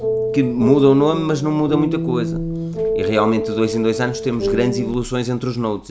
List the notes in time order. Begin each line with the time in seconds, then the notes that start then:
0.00 A3
0.59 G#3
1.10 F#3
1.67 E3
2.74 A3
4.38 G3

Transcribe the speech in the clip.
que muda o nome, mas não muda muita coisa. E realmente, de dois em dois anos, temos grandes evoluções entre os Notes.